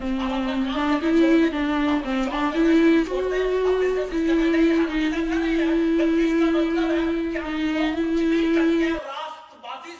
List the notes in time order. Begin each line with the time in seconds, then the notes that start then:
0.00 C4
0.75 D4
1.01 E4
1.51 D4
2.03 C4
2.31 D4
2.54 E4
3.06 F#4
4.12 E4
4.88 D#4
5.14 E4
7.44 D#4
7.95 E4